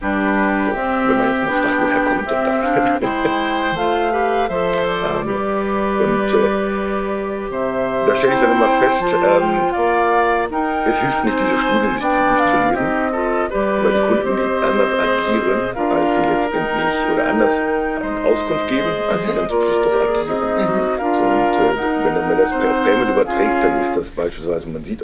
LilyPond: <<
  \new Staff \with { instrumentName = "flute" } { \time 4/4 \tempo 4 = 80 b'4 e''4 g''4 e''8 f''8 | g''4 f''4 e''8 d''4.~ | d''2 e''4 g''4 | a''8 g''8 f''4 g''4 gis''4 |
g''8 f''8 dis''4 d''4 dis''4~ | dis''4 f''4 g''2 | dis''2 d''4 dis''4 | f''4 fis''2 f''4 | }
  \new Staff \with { instrumentName = "oboe" } { \time 4/4 g'1 | c''4. b'8 c''4 b'4~ | b'2 c''2~ | c''4 d''4 ais'4 c''4 |
d''4 g'8 a'8 b'4 c''4~ | c''4 ais'2. | c''2 ais'4 dis'4 | ais'2 c''4 gis'4 | }
  \new Staff \with { instrumentName = "clarinet" } { \time 4/4 d'4 c'4 d'4 c'8 d'8 | e'4 f'8 g'8 a'4 g'4~ | g'2. e'4 | f'2 dis'2 |
d'4 dis'8 f'8 g'2 | gis'4 f'4 dis'2~ | dis'4 gis'4 f'8 g'16 gis'8. fis'8 | f'4 dis'2 f'4 | }
  \new Staff \with { instrumentName = "bassoon" } { \time 4/4 g4 c'4 b4 c'4 | gis4 a4 f4 g4~ | g2 c4 c'4 | f4 ais4 dis'4 c'4 |
b4 c'4 g4 c'4~ | c'4 d'4 dis'4 dis4 | gis2 ais4 c'4 | d'4 dis'4 c'4 cis'4 | }
>>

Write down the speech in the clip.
So, wenn man jetzt mal fragt, woher kommt denn das? ähm, und äh, da stelle ich dann immer fest, ähm, es hilft nicht, diese Studien sich zu, durchzulesen, weil die Kunden, die anders agieren, als sie letztendlich oder anders Auskunft geben, als mhm. sie dann zum Schluss doch agieren. Mhm. So, und äh, wenn man das auf Payment überträgt, dann ist das beispielsweise, man sieht